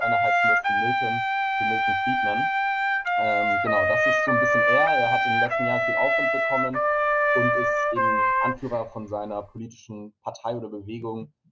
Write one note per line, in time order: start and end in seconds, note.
0.00 0.61 F5
0.63 3.05 G5
3.05 3.65 F5
3.65 4.27 D#5
4.27 4.86 D5
4.86 5.48 G5
5.50 6.72 E5
6.74 7.96 D5
7.96 8.57 C5